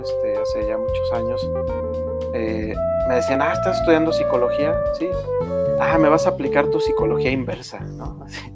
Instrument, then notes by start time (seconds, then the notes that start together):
horn
0.00 C5
2.73 E5
4.09 D5
5.01 C#5
5.24 B4
5.47 C#5
6.40 A4